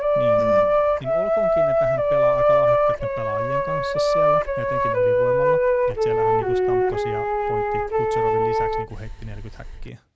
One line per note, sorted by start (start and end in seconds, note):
0.00 0.98 D5
1.03 1.97 E5
1.97 2.96 D5
2.99 3.94 C#5
3.94 4.43 D5
4.46 4.94 C#5
4.94 5.92 B4
5.96 6.41 A4
6.41 6.90 F#4
6.91 7.89 G#4
7.90 8.88 A4